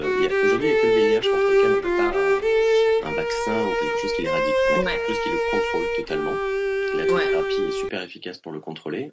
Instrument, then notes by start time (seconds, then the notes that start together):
violin
0.02 F#4
0.29 G4
0.60 A4
1.22 G4
1.83 F4
2.12 G4
2.42 A4
3.05 A#4
4.24 C5
4.83 A#4
6.08 G4